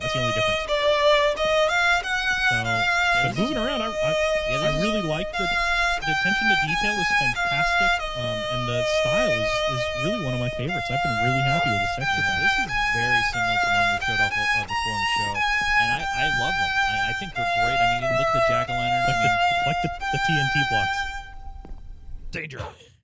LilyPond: \new Staff \with { instrumentName = "violin" } { \time 4/4 \tempo 4 = 90 dis''4 d''4 dis''8 f''8 fis''4 | f''4 dis''2. | f''4 g''4 gis''4 f''4 | dis''1 |
f''2 g''4 gis''4 | f''4 g''8 gis''8 ais''4 gis''4 | g''2 f''4 e''4 | f''2 g''2 | }